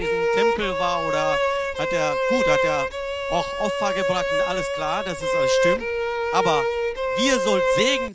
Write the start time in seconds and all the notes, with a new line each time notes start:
0.00 A#4
0.60 C#5
1.74 C5
2.90 C#5
5.20 C5
5.79 A#4
6.95 C5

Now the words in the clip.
ist ein Tempel war oder hat er, gut, hat er auch Opfer gebracht und alles klar, das ist alles stimmt. Aber wir sollen Segen